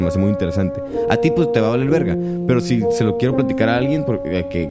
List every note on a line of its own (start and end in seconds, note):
0.00 0.92 C#4
0.93 1.87 A#3
1.89 2.80 F3
2.80 3.27 A#3
3.30 3.77 C4
3.77 4.69 C#4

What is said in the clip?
me hace muy interesante. A ti, pues, te va a valer verga. Pero si se lo quiero platicar a alguien porque- eh, que,